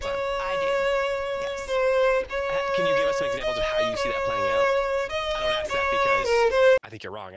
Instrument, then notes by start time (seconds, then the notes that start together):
violin
0.01 C#5
1.67 C5
2.29 C#5
3.40 D#5
3.96 C#5
5.09 D#5
5.69 C#5
6.24 A#4
6.50 C5